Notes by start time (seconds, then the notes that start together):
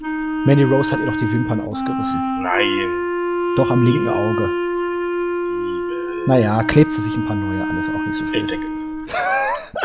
0.00 D#4
1.69 C4
2.50 F4
6.53 D#4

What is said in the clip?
Mandy Rose hat ihr doch die Wimpern ausgerissen. Nein. Doch am linken Evil. Auge. Evil. Naja, klebt sie sich ein paar neue an, ist auch nicht so schön. Ich denke es.